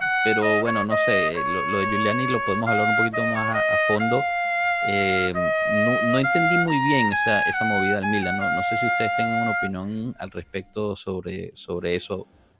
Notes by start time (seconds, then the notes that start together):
0.00 F#5
0.42 D#5
0.65 C#5
0.89 D#5
1.34 C#5
2.65 F5
3.12 D#5
3.35 C#5
3.53 D#5
3.99 F5
5.34 D#5
6.22 F5
6.67 A#5
7.11 G#5
7.53 F#5
8.01 G#5
8.22 F#5
8.40 F5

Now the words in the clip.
pero bueno, no sé, lo, de Giuliani lo podemos hablar un poquito más a, fondo. Eh, no, no, entendí muy bien esa, esa movida al Milan. No, no sé si ustedes tengan una opinión al respecto sobre, sobre eso.